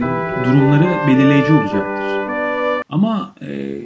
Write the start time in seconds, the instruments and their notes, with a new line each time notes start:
0.00 tuba E3, trombone E4, horn G4, trumpet B4
0.30 tuba F#3
0.57 tuba G3, trombone D4
0.84 trumpet C5
1.11 tuba F#3, horn A4, trumpet D5
1.70 tuba G3, horn G4, trumpet B4
2.25 tuba B3, horn B4, trumpet D5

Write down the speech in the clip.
durumları belirleyici olacaktır. Ama e,